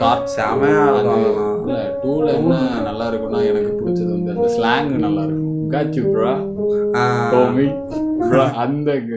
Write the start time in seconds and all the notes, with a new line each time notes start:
0.00 C#4
0.53 G#3
1.66 C#4
2.19 A#3
2.44 C4
2.76 C#4
3.30 G#3
3.83 F3
4.35 A#3
4.93 D#3
6.01 G3
6.56 G#3
7.63 C#4
7.91 D#4
8.19 F4